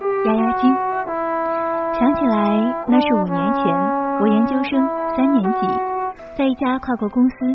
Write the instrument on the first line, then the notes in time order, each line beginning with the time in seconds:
trombone
0.00 G4
0.37 F#4
1.06 E4
2.90 D4
3.27 C#4
4.71 E4
5.43 F#4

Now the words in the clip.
压压惊。想起来那是五年前，我研究生三年级，在一家跨国公司